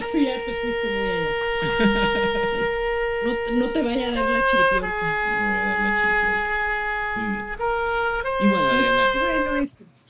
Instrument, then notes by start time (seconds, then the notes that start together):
oboe
0.00 A#4
4.15 C5
4.81 G#4
7.59 A#4
8.24 C5